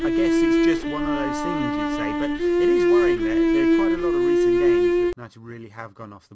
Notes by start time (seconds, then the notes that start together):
0.00 E4
0.83 D4
2.39 F4
3.19 E4
3.98 F4